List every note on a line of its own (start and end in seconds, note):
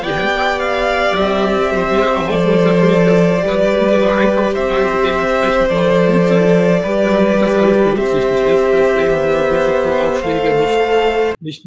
0.00 1.13 B3
0.00 2.25 G4
0.00 1.72 D5
0.00 0.59 G5
0.59 1.15 F5
1.16 2.30 C4
1.16 2.29 E5
1.74 3.44 C5
2.25 3.42 F3
2.25 3.39 A4
2.25 4.54 D5
3.41 4.56 G3
3.41 5.67 G4
3.41 4.54 B4
4.54 5.69 C4
4.54 6.80 C5
4.54 5.68 E5
5.68 6.83 F3
5.68 6.83 A4
5.68 7.95 D5
6.83 7.96 G3
6.83 10.23 G4
6.83 7.96 B4
7.96 9.09 C4
7.96 11.35 C5
7.96 10.21 E5
9.10 10.21 B3
10.21 11.34 A3
10.21 11.35 A4
10.21 11.34 F5